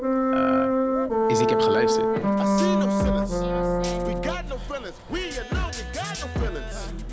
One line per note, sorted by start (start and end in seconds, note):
0.00 1.09 C4
1.09 2.18 A3
2.21 3.28 G3
3.28 4.37 F3